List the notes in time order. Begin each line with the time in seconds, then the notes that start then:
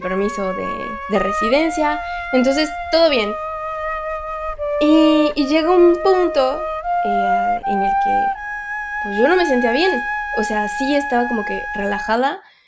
0.00 C#5
1.14 D#5
1.51 F5
3.04 D#5
4.57 D5
5.35 D#5
6.82 F5
7.62 G5
8.34 G#5